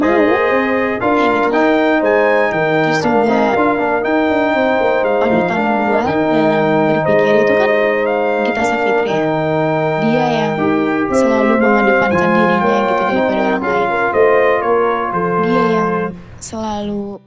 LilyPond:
<<
  \new Staff \with { instrumentName = "trumpet" } { \time 4/4 \tempo 4 = 119 dis''2 f''4 g''4 | gis''4 g''4 f''2 | g''2 f''2 | g''2 dis''2 |
f''2 g''2~ | g''2 e''4 f''4 | gis''4 g''2 f''4 | dis''4 cis''4 c''2 | }
  \new Staff \with { instrumentName = "horn" } { \time 4/4 c''2 ais'2 | c''4 ais'2.~ | ais'4 c''2 ais'4~ | ais'2 c''2~ |
c''4 ais'2.~ | ais'2 c''2~ | c''4 cis''4 c''8 ais'8 gis'8 ais'8 | c''4 ais'4 a'2 | }
  \new Staff \with { instrumentName = "trombone" } { \time 4/4 gis'2 f'4 dis'4~ | dis'2 d'8 dis'8 f'8 d'8 | dis'2. d'4 | dis'1~ |
dis'4 d'4 dis'2~ | dis'4 g'2 c'4 | f'2 dis'4 f'4~ | f'1 | }
  \new Staff \with { instrumentName = "tuba" } { \time 4/4 gis8 ais8 c'4 d'4 dis'4 | gis4 dis4 ais8 c'8 d'8 ais8 | dis'8 d'8 c'8 ais8 gis8 f8 ais4 | dis2 gis2~ |
gis4 ais4 dis2~ | dis4 dis'4 c'4 gis8 g8 | f4 ais4 c'4 cis'4 | a4 ais4 f2 | }
>>